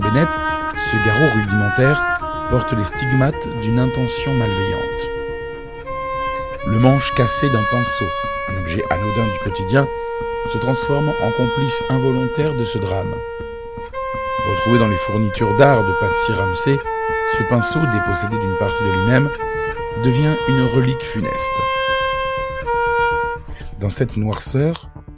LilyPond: \new Staff \with { instrumentName = "oboe" } { \time 4/4 \tempo 4 = 82 dis'4 gis'4 fis'8 f'8 dis'4 | gis'8 ais'2.~ ais'8 | c''4 cis''2. | c''4 ais'2.~ |
ais'2. c''4~ | c''4 ais'2 a'4 | f'4 ais'4. a'8 ais'4~ | ais'4 c''2 ais'4 | }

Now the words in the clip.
Bennett, ce garrot rudimentaire porte les stigmates d'une intention malveillante. Le manche cassé d'un pinceau, un objet anodin du quotidien, se transforme en complice involontaire de ce drame. Retrouvé dans les fournitures d'art de Patsy Ramsey, ce pinceau, dépossédé d'une partie de lui-même, devient une relique funeste. Dans cette noirceur,